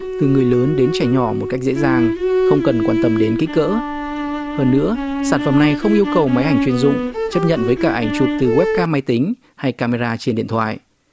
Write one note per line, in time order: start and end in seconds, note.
0.00 1.72 F#4
1.75 2.16 E4
2.16 2.59 F#4
2.59 3.45 E4
3.46 4.94 D4
4.94 5.37 C#4
5.37 5.81 D4
5.82 6.03 E4
6.03 6.25 D4
6.27 6.68 C#4
6.68 7.11 B3
7.14 7.32 A4
7.32 7.53 G4
7.55 7.76 F#4
7.77 7.98 E4
8.00 8.43 D4
8.44 8.85 A4